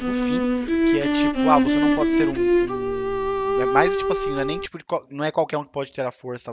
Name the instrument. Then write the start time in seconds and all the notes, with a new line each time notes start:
viola
0.00 B3
0.67 E4
1.02 D4
1.34 C4
1.65 D4
1.98 E4
2.35 F4
2.68 G4